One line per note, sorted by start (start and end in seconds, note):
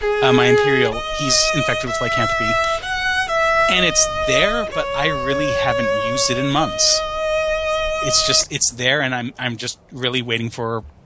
0.01 0.92 G#4
0.92 1.85 D#5
1.86 2.80 E5
2.82 3.28 F#5
3.28 3.74 E5
3.74 4.68 D#5
4.71 6.55 C#5
6.55 8.42 D#5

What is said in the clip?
uh, my Imperial, he's infected with lycanthropy, and it's there, but I really haven't used it in months. It's just it's there, and I'm I'm just really waiting for